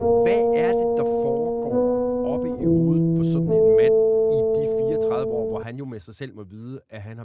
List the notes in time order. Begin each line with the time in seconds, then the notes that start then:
0.00 A#3
1.71 B3
2.62 E3
3.47 A3